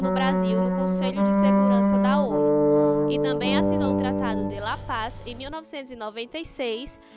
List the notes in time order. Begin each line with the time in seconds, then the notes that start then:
0.00 F#3
1.14 G3
2.26 D3
3.40 G2